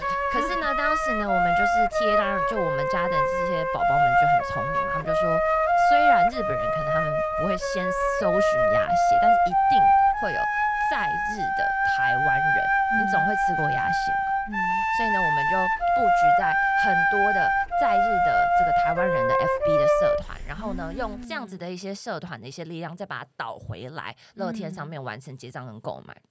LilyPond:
\new Staff \with { instrumentName = "flute" } { \time 4/4 \tempo 4 = 95 cis''4 dis''4 f''4 dis''8 cis''8 | c''2 f''4 cis''4 | dis''4 f''4 dis''2 | cis''4 dis''4 f''4 g''4 |
gis''2 g''2~ | g''2. a''4~ | a''4 f''4 g''2 | f''2 c''4 d''4 | }